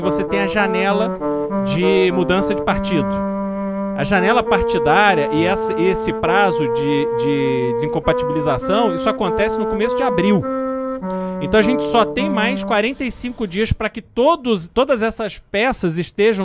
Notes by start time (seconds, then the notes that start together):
0.00 D3
0.26 E3
0.55 A3
0.89 F#3
1.18 D3
1.49 G3
1.80 D#3
2.07 C3
2.35 D3
2.67 G3
4.13 A3
4.44 A#3
5.05 A3
6.22 A#3
8.03 B3
8.59 C4
9.22 A3
9.80 B3
10.40 C4
11.01 F#3
11.58 D3
12.16 G3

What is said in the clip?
você tem a janela de mudança de partido. A janela partidária e esse prazo de, de desincompatibilização, isso acontece no começo de abril. Então a gente só tem mais 45 dias para que todos, todas essas peças estejam